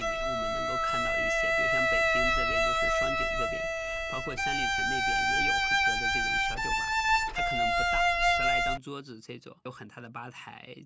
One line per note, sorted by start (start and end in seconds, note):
0.00 4.36 E5
4.36 6.56 G5
6.57 7.30 A5
7.35 8.77 F5